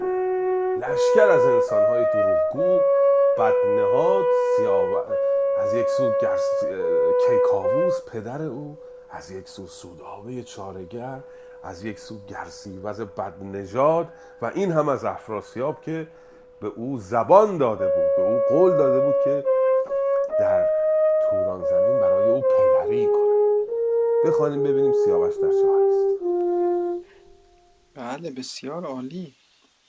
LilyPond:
\new Staff \with { instrumentName = "horn" } { \time 4/4 \tempo 4 = 71 fis'4 b'4 dis''4 cis''4 | b'2 cis''2 | b'4 c''8 b'2~ b'8~ | b'1~ |
b'1~ | b'4 cis''2 c''8 cis''8 | dis''4. cis''4 c''8 gis'4 | ais'4 gis'4 g'4 f'4 | }